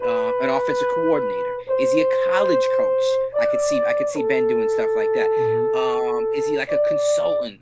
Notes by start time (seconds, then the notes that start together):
0.00 B4
1.67 C5
3.33 D5
4.15 A4
6.67 D5